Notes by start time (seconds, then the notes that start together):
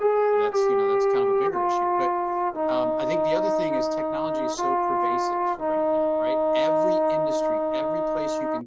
0.00 G#4
0.51 G4
1.52 F4
2.54 D#4
4.57 F4
5.58 D#4